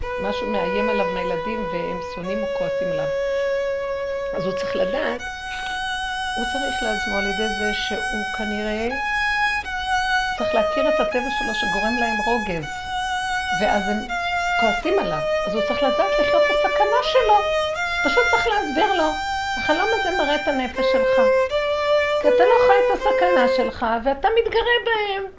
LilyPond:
\new Staff \with { instrumentName = "violin" } { \time 4/4 \tempo 4 = 81 b'2. cis''4~ | cis''2. fis''4~ | fis''1 | gis''4 fis''4 dis''4 gis''4~ |
gis''4 fis''2 f''4 | dis''4 d''2 dis''4 | f''4 g''2. | c''4 d''4 b'4 c''4 | }